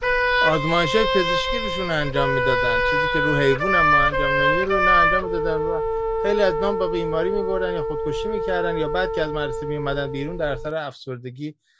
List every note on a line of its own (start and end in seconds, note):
0.01 0.51 B4
0.51 2.12 C5
2.14 3.59 B4
3.59 4.12 D5
4.12 4.65 C5
4.69 5.22 D5
5.22 10.70 A4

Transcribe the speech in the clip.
آزمایش های پزشکی روشون انجام می‌دادن. چیزی که رو حیوان هم ما انجام نمیدیم روی اینا انجام می‌دادن و خیلی از نام با بیماری میبردن یا خودکشی می‌کردن یا بعد که از مدرسه میومدن بیرون در سر افسردگی